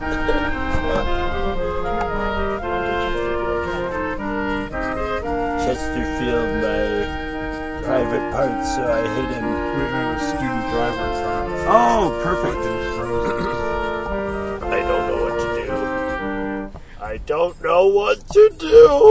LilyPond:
<<
  \new Staff \with { instrumentName = "flute" } { \time 4/4 \tempo 4 = 115 g''2 f''4 c''8 f''8 | dis''4 f''4 d''4 c''4 | ais'4 dis''4 f''4 g''4~ | g''2. gis''4 |
g''4 gis''2 g''4~ | g''4 f''4 dis''4 d''4 | c''4 d''2~ d''8 dis''8 | f''4 d''4 c''4 ais'4 | }
  \new Staff \with { instrumentName = "oboe" } { \time 4/4 ais'4 c''2~ c''8 ais'8~ | ais'4 c''4. ais'4 a'8 | ais'4 g'8 c''8 ais'2~ | ais'1~ |
ais'4 c''4 ais'2 | c''2 a'4 ais'4 | c''4 ais'2. | c''4 ais'4 g'2 | }
  \new Staff \with { instrumentName = "clarinet" } { \time 4/4 dis'2 f'8 g'8 gis'4~ | gis'8 g'8 f'2~ f'8 dis'8 | d'4 dis'8 gis'8 d'4 dis'4~ | dis'2. f'4 |
dis'2 f'4 dis'4~ | dis'4 f'2.~ | f'2. g'4 | f'2 dis'4 d'4 | }
  \new Staff \with { instrumentName = "bassoon" } { \time 4/4 dis'8 d'8 c'8 ais8 gis8. g16 f4 | g4 a4 ais4 f4 | g4 c'4 ais4 dis'4 | dis2 dis'4 d'4 |
cis'4 c'4 d'4 dis'8 d'8 | c'8 ais8 a4 f4 ais4 | a4 ais4 a4 g4 | a4 ais4 c'4 g4 | }
>>